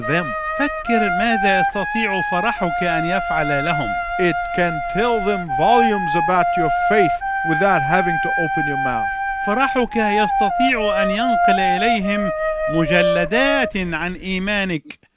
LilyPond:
\new Staff \with { instrumentName = "flute" } { \time 4/4 \tempo 4 = 140 dis''2 f''4 g''4 | gis''2 f''2~ | f''1~ | f''8. g''4 gis''4 f''4~ f''16~ |
f''8. g''2.~ g''16~ | g''2. gis''4 | g''8 f''8 dis''4 f''4 g''8 f''8 | dis''2 d''4 dis''4 | }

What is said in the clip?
them. فكر ماذا يستطيع فرحك أن يفعل لهم It can tell them volumes about your faith without having to open your mouth. فرحك يستطيع أن ينقل إليهم مجلدات عن إيمانك